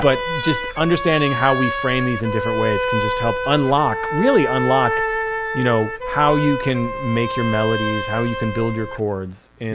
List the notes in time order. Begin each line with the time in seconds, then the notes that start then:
0.00 B4
0.75 C#5
2.23 B4
3.76 A4
6.00 B4
6.73 C5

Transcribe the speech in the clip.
but just understanding how we frame these in different ways can just help unlock really unlock you know how you can make your melodies how you can build your chords in